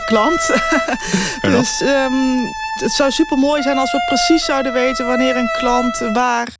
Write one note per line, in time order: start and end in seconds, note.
0.00 0.88 E5
0.89 3.54 A5
3.56 4.42 F5
4.42 6.18 E5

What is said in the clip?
klant. dus um, het zou super mooi zijn als we precies zouden weten wanneer een klant waar